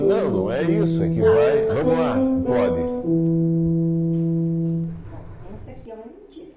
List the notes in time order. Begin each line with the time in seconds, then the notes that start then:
0.00 G3
0.32 F#3
0.59 E3
1.19 A3
1.83 B3
2.13 C4
2.45 B3
3.03 E3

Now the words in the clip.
Não, não é isso. É que vai. mas Vamos lá, pode. Bom, essa aqui é uma mentira.